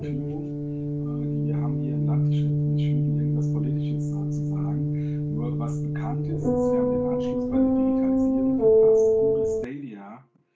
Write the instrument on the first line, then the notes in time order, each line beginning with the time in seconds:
tuba
0.00 D3
6.44 B3
7.52 C4
8.58 A3